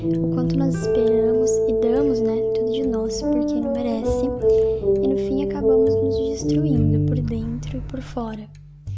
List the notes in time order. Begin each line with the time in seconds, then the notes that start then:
0.00 E3
0.81 A3
3.21 D4
3.61 C#4
4.02 B3
4.40 A3
4.81 G3
5.60 A3
6.41 D3